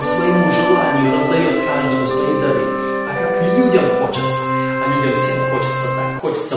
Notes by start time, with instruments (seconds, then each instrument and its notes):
0.00 tuba B3, trombone D4, horn G4, trumpet D5
1.04 tuba C4, trumpet E5
1.55 trombone C4
2.07 tuba G3, trumpet D5
3.13 trombone B3
4.13 tuba C3, trombone C4, trumpet C5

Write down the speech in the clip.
своему желанию раздает каждому свои дары, а как людям хочется. А людям всем хочется, так хочется